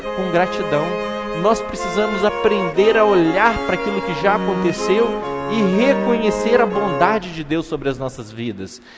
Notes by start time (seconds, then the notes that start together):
0.00 G#3 G#4 C5 D#5
1.75 A3 F4 F5
2.24 A#3 A#4 C#5
2.73 C4 D#4 G#4 D#5
3.24 C#4 F5
3.73 A#3 A#4
4.22 F#3 D#5
4.71 G#3 C4 G#4
5.20 C#3 F4 C#5
5.71 G3 D#4 A#4
6.20 G#3 G#4 C5
6.70 C#3 F4 C#5